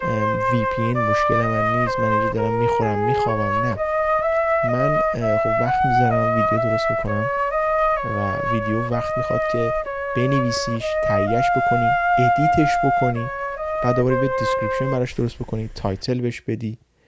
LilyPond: \new Staff \with { instrumentName = "flute" } { \time 4/4 \tempo 4 = 128 c''2 d''4 dis''4 | c''4 ais'4 gis'4 cis''4 | dis''4 e''4 dis''4 e''4 | fis''4 dis''4 e''4 cis''4 |
dis''4 cis''2 dis''4~ | dis''4 cis''2 dis''4 | f''1 | cis''4 dis''4 c''2 | }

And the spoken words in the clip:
VPN مشکل من نیست. من اینجا دارم می‌خورم میخوابم. نه. من خب وقت می‌ذارم ویدیو درست می‌کنم. و ویدیو وقت می‌خواد که بنویسیش تهیهش بکنی edit ش بکنی بعد دوباره یه description براش درست بکنی title بهش بدی